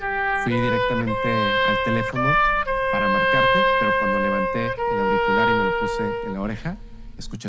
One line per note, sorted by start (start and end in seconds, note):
0.00 0.50 G4
0.50 1.03 B4
1.06 2.12 C5
2.14 2.65 D5
2.65 4.77 C5
4.77 6.36 A#4